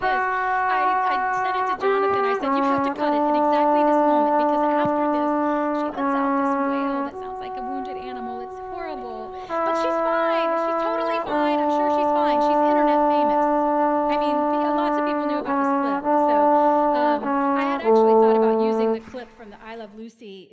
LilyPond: \new Staff \with { instrumentName = "trombone" } { \time 4/4 \tempo 4 = 101 fis'2. g'4 | cis'4 d'2.~ | d'2 cis'2 | fis'1 |
e'2. d'4~ | d'1~ | d'2 cis'4 d'4~ | d'4 cis'4 a2 | }